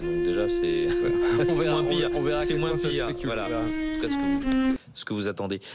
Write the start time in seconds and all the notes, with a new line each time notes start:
0.02 F4
3.42 D#4
4.07 C#4
4.43 C4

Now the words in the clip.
Donc déjà, c'est moins pire. On, verra c'est moins pire. voilà. En tout cas, ce que vous ce que vous attendez.